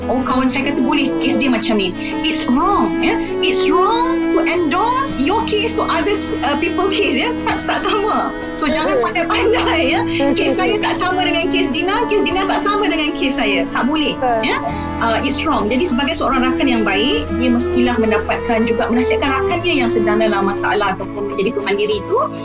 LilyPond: \new Staff \with { instrumentName = "viola" } { \time 4/4 \tempo 4 = 92 b4 e'2 dis'4 | e'4 fis'4 e'4 dis'4~ | dis'1~ | dis'2 e'2~ |
e'4 d'8 cis'8 d'2 | cis'4 d'2.~ | d'4 e'4 d'8 e'8 f'8 a'8 | ais'4 a'8 g'8 f'2 | }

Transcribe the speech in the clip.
Oh kawan saya kata boleh kes dia macam ni. It's wrong ya. It's wrong to endorse your case to other uh, people case ya. Tak tak sama. So jangan pandai-pandai ya. Kes saya tak sama dengan kes Dina, kes Dina tak sama dengan kes saya. Tak boleh ya. Uh, it's wrong. Jadi sebagai seorang rakan yang baik, dia mestilah mendapatkan juga menasihatkan rakannya yang sedang dalam masalah ataupun menjadi pemandiri itu